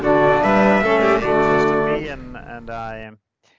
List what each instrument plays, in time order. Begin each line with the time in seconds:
0.00 cello D3, trombone D4, violin F#4, trumpet D5
0.42 cello G3, violin B4, trumpet E5
0.82 cello A3, trombone C#4, violin A4
1.01 violin G4
1.21 cello D3, trombone A3, violin F#4, trumpet D5